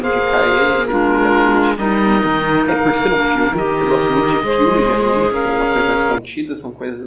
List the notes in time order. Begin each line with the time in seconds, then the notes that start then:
0.00 A#3 G#4 C5 F5
0.86 G#3 D4 F4 A#4
1.77 G3 D#4 A#4 D#5
2.23 D#3
2.66 A#3 F5
3.11 D4
3.53 D#3 G4 D#5
4.42 G#3 G#4 C5
5.30 C#4 A#4 F5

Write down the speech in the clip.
indicar ele, primeiramente, e é por ser um filme. Eu gosto muito de filmes de anime, que são uma coisa mais contida, são coisas